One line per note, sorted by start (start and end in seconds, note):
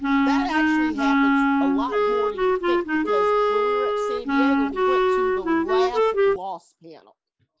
0.00 0.47 C#4
0.49 0.93 D#4
0.93 1.88 C#4
1.88 2.34 G#4
2.34 2.58 F#4
2.60 2.83 F4
2.85 3.04 D#4
3.04 4.22 G#4
4.24 4.71 C#4
4.72 5.42 F#4
5.42 5.65 E4
5.65 5.88 F#4
5.92 6.14 A4
6.14 6.36 G4